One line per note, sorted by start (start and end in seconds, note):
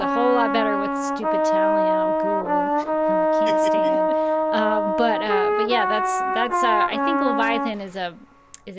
0.00 1.22 C#4
1.22 2.44 D#4
2.45 2.85 D4
2.85 5.28 D#4
5.28 5.69 G#4
5.69 6.50 F#4
6.50 6.91 F4
6.91 7.73 C#4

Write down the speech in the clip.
a whole lot better with stupid Talia al Ghul, who I can't stand. um, but uh, but yeah, that's that's uh, I think Leviathan is a is